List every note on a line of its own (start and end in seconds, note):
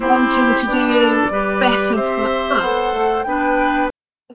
0.00 0.65 C4
0.00 0.65 E4
0.00 0.95 G4
0.00 0.63 C5
0.65 1.30 B3
0.65 1.31 D4
0.65 1.94 D5
0.99 1.31 A4
1.30 1.95 G3
1.30 2.61 G4
1.30 1.96 B4
1.94 2.60 C4
1.94 3.26 C5
1.94 2.59 E5
2.60 2.92 B3
2.60 3.26 A4
2.60 3.23 F#5
2.92 3.24 A3
3.23 3.90 B3
3.23 3.90 D4
3.23 3.90 B4
3.23 3.88 G5